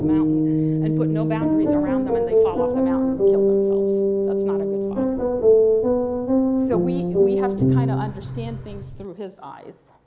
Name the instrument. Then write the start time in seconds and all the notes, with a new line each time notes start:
tuba
0.00 D#3
1.41 D#4
1.65 D4
1.86 C4
2.08 A#3
2.29 A3
2.55 B3
2.73 C4
3.18 G3
4.95 C4
5.18 B3
5.41 A3
5.83 B3
6.27 C4
6.72 F3
7.14 G3
7.60 C3